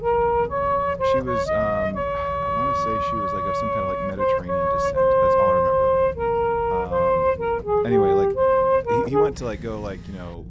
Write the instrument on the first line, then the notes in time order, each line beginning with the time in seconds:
saxophone
0.00 A#4
0.48 C#5
0.98 C5
1.24 C#5
1.45 D#5
1.93 C#5
4.16 C5
4.45 C#5
4.93 C5
6.14 A#4
6.89 C5
7.37 A#4
7.62 G#4
7.85 G4
8.34 C5
8.83 A#4
9.09 G#4